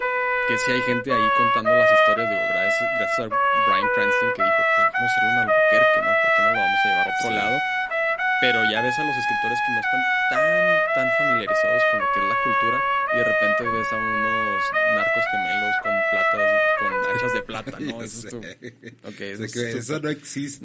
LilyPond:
\new Staff \with { instrumentName = "trumpet" } { \time 4/4 \tempo 4 = 110 b'2 cis''4 dis''4 | e''2 cis''4 b'4 | e''4 fis''4 dis''4 e''4 | g''4 fis''4. e''8 fis''4 |
gis''2 fis''4 dis''4 | e''4 dis''4 cis''2 | dis''4 cis''2 dis''8 e''8 | fis''4 e''4 dis''8. cis''16 b'4 | }